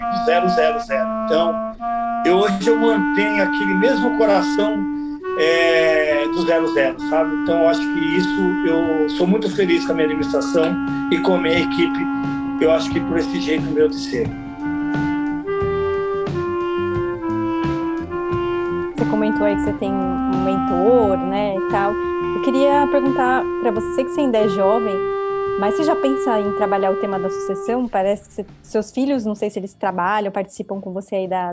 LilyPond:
\new Staff \with { instrumentName = "clarinet" } { \time 4/4 \tempo 4 = 69 ais4 a4 ais4 d'4~ | d'2 fis'4 e'4 | d'2. cis'4~ | cis'1~ |
cis'8. d'4 g'4 f'4 e'16~ | e'8. f'4 d'4 c'4~ c'16~ | c'8. f'2.~ f'16 | g'1 | }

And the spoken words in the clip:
Do zero, zero, zero. Então, eu, hoje eu mantenho aquele mesmo coração é, do zero zero, sabe? Então, acho que isso eu sou muito feliz com a minha administração e com a minha equipe. Eu acho que por esse jeito meu de ser. Você comentou aí que você tem um mentor, né, e tal. Eu queria perguntar para você, sei que você ainda é jovem, mas você já pensa em trabalhar o tema da sucessão? Parece que você, seus filhos, não sei se eles trabalham, participam com você aí da,